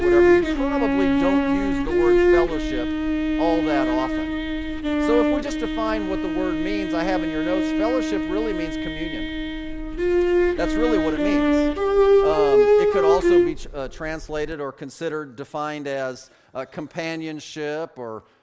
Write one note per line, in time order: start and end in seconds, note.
0.00 0.43 F4
0.43 0.55 D#4
0.55 1.87 C#4
1.89 2.48 F4
2.49 4.83 D#4
4.83 5.42 D4
5.45 9.97 D#4
9.97 10.56 F4
10.57 11.16 D#4
11.16 11.75 D4
11.75 12.33 G4
12.33 12.91 G#4
12.91 13.21 G4
13.21 13.51 F4